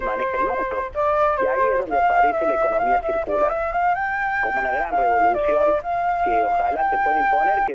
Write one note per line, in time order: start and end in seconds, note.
0.00 0.92 C5
0.94 1.36 D5
1.36 1.83 C5
1.89 2.32 F5
2.32 2.78 E5
2.78 3.01 F5
3.01 3.25 E5
3.28 3.49 D5
3.49 3.72 E5
3.72 3.94 F5
3.94 4.87 G5
4.90 5.34 F5
5.34 5.80 D5
5.82 6.75 F5
6.76 7.68 G5